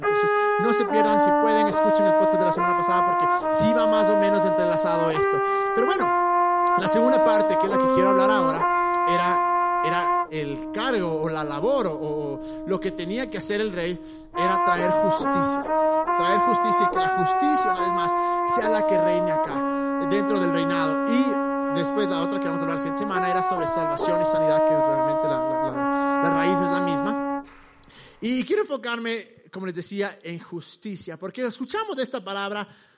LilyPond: \new Staff \with { instrumentName = "trombone" } { \time 4/4 \tempo 4 = 70 gis'4 d'4 dis'4 f'4 | dis'2 g'4 f'4 | dis'4 c'4 f'2 | dis'1~ |
dis'8. f'8 dis'8 cis'8 dis'8 f'4 fis'16~ | fis'8. f'4 dis'4 cis'4~ cis'16~ | cis'2. fis'8 e'8 | dis'2 cis'2 | }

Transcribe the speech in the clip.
Entonces, no se pierdan, si pueden, escuchen el podcast de la semana pasada porque sí va más o menos entrelazado esto. Pero bueno, la segunda parte, que es la que quiero hablar ahora, era, era el cargo o la labor o, o lo que tenía que hacer el rey, era traer justicia. Traer justicia y que la justicia, una vez más, sea la que reine acá, dentro del reinado. Y Después la otra que vamos a hablar siguiente semana era sobre salvación y sanidad, que realmente la, la, raíz es la misma. Y quiero enfocarme, como les decía, en justicia, porque escuchamos esta palabra